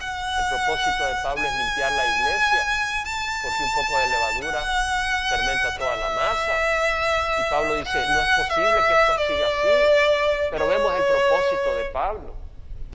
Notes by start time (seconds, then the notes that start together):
0.00 F#5
1.35 G#5
3.05 A5
4.41 F#5
5.80 E5
7.85 F#5
8.49 E5
9.17 D5
10.57 C#5